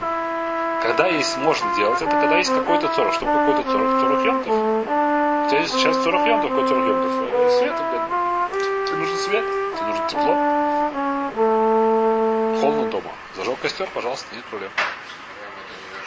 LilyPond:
\new Staff \with { instrumentName = "trombone" } { \time 4/4 \tempo 4 = 148 e'1 | f'4 d'4 c'8 d'8 e'4 | d'4 c'2 a4 | d'2 c'4 d'4 |
c'2 b4 e'4 | f'4 g'2. | e'4 d'2 cis'4 | a1 | }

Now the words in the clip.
Когда есть, можно делать, это когда есть какой-то цорох. Что какой-то цорох? Цорох емтов. У тебя есть сейчас цорох емтов, какой цорох емтов? Э, свет. Тебе нужен свет, тебе нужно тепло. Холодно дома. Зажег костер, пожалуйста, нет проблем.